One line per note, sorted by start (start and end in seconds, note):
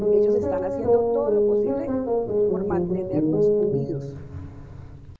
0.00 0.41 G#3
0.42 0.83 C#4
0.83 1.25 A#3
1.25 1.66 G#3
1.66 1.87 C#4
1.87 2.06 C4
2.06 2.27 A#3
2.27 2.48 G#3
2.48 2.69 F#3
2.70 2.88 F3
2.88 3.09 F#3
3.12 3.32 D#3
3.32 3.71 G#3
3.71 4.13 C#3